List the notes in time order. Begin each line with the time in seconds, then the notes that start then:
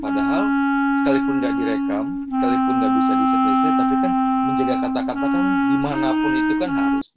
0.00 C#4
2.28 C4
5.12 C#4
5.90 D#4
6.64 C#4